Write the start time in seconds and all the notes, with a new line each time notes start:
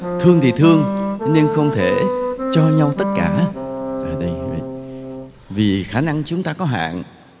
0.00 F3
0.59 G3
1.18 A3
1.77 B3
2.36 C4
2.95 G3
3.52 C3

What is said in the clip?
thương thì thương nhưng không thể cho nhau tất cả. À đây vì khả năng chúng ta có hạn.